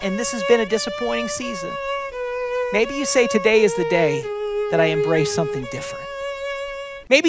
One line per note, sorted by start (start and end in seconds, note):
0.00 0.69 C#5
0.69 1.39 D5
1.41 2.11 C#5
2.11 2.82 B4
2.82 3.52 C#5
3.52 4.22 A#4
4.22 5.62 G#4
5.62 7.03 C#5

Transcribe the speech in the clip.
and this has been a disappointing season. Maybe you say today is the day that I embrace something different. Maybe